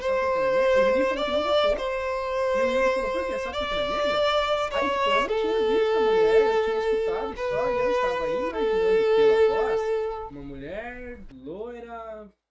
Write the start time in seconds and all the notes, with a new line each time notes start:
0.00 C5
1.16 D5
1.77 C5
3.52 D5
4.70 C#5
5.28 A4
7.36 B4
8.53 A4